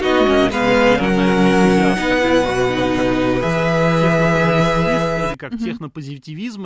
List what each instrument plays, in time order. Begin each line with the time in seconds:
0.00 cello B3, viola D#4, violin F#4 D#5
0.25 cello A#3, viola C#4
0.50 cello G#3, viola B3, violin B4 F5
0.97 cello F#3, viola C#4, violin A#4 F#5
1.96 cello B3, viola D#4, violin B4
2.20 viola E4
2.44 cello B2, viola F#4
2.68 viola D#4
3.40 cello E3, viola G#4, violin E5